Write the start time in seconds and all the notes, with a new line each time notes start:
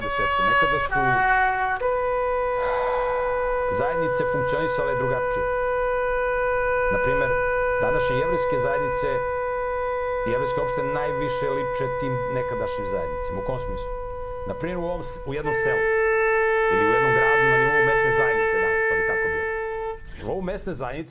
0.00 C#5
0.89 F#4
1.80 B4
15.43 A4